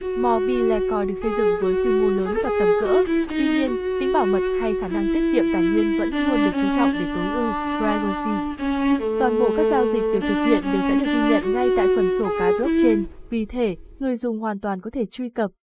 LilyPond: \new Staff \with { instrumentName = "viola" } { \time 4/4 \tempo 4 = 147 fis'2. gis'4 | fis'4. gis'16 a'16 gis'4 fis'8 e'8 | dis'4 fis'2. | e'2. d'4 |
cis'4 d'2.~ | d'4 cis'4 a2~ | a4 d'4 cis'4 d'4 | fis'2 gis'4 e'4 | }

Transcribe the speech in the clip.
Mobilecoin được xây dựng với quy mô lớn và tầm cỡ, tuy nhiên, tính bảo mật hay khả năng tiết kiệm tài nguyên vẫn luôn được chú trọng để tối ưu, privacy. Toàn bộ các giao dịch được thực hiện đều sẽ được ghi nhận ngay tại phần sổ cái blockchain, vì thế, người dùng hoàn toàn có thể truy cập.